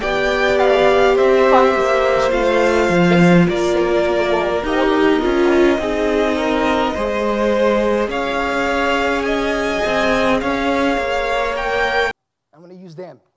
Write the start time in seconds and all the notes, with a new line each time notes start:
0.00 B3 G4 D5 G5
0.59 F5
1.15 C4 C5 E5
1.74 A#3
2.29 A3 F4 F5
2.89 F3
3.48 A#3 A#4 D5
4.62 D#4 G4 D#5
5.20 C#4 F4
5.78 C4 D#4 G#4
6.36 A#4
6.94 G#3 G#4 C5
8.07 C#4 C#5 F5
9.22 D#5 G#5
9.85 C4
10.39 C#4 C#5 F5
10.97 A#3
11.56 A#4 G5